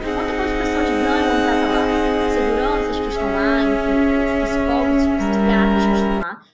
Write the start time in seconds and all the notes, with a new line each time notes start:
0.00 C4 D#4 G#4 F#5
3.12 C#4 E5
5.18 G3 A#4